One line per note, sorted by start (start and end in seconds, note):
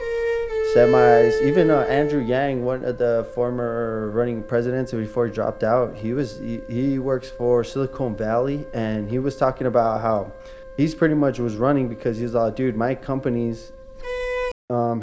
0.00 0.48 A#4
0.48 2.42 A4
2.42 14.03 C5
14.03 14.52 B4